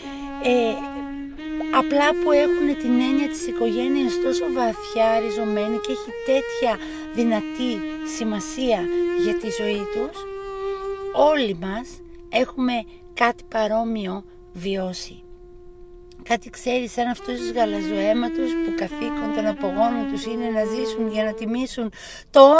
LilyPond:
\new Staff \with { instrumentName = "viola" } { \time 4/4 \tempo 4 = 89 cis'2 dis'4 f'4 | dis'4 f'2 gis'4~ | gis'4 ais'4 dis'2~ | dis'4 f'4 ais'8 gis'8 g'4~ |
g'4 f'2.~ | f'1~ | f'4. g'16 f'16 dis'4 e'4 | d'4 cis'4 a2 | }